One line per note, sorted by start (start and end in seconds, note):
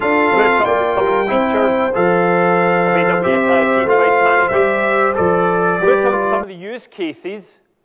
0.00 0.31 D4
0.00 1.26 F4
0.00 0.64 A4
0.00 0.64 F5
0.31 0.63 C4
0.64 0.98 A#3
0.64 0.96 D5
0.64 1.93 G5
0.96 1.30 G3
0.96 1.28 A#4
1.26 1.95 C4
1.26 1.90 E4
1.26 5.81 C5
1.94 3.24 F3
1.94 3.22 A4
1.94 3.23 F5
3.22 3.83 C4
3.22 3.87 G4
3.22 3.87 E5
3.83 4.48 A3
3.83 4.51 F4
3.83 4.48 F5
4.48 5.15 G3
4.48 5.14 G4
4.48 5.12 E5
5.14 5.79 F3
5.14 5.79 A4
5.14 6.44 D5
5.79 6.44 G3
5.79 6.11 G4
5.79 6.44 B4
6.11 6.43 F4